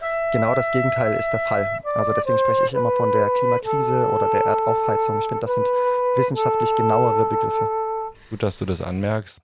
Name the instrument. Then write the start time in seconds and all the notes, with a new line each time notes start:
saxophone
0.00 E5
1.83 D5
2.24 C5
2.72 B4
3.62 A4
5.44 B4
6.32 A4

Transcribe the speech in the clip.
genau das Gegenteil ist der Fall. Also deswegen spreche ich immer von der Klimakrise oder der Erdaufheizung. Ich finde, das sind wissenschaftlich genauere Begriffe. Gut, dass du das anmerkst.